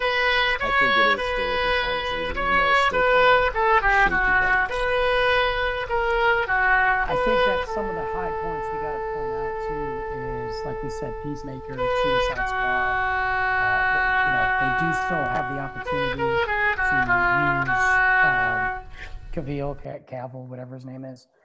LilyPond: \new Staff \with { instrumentName = "oboe" } { \time 4/4 \tempo 4 = 102 b'4 cis''4 b'2 | cis''4 b'4 a'8 g'8 fis'4 | b'2 ais'4 fis'4 | b'4 a'2.~ |
a'1 | b'4 fis'2.~ | fis'2. b'8 ais'8 | gis'8 fis'8 f'4 fis'2 | }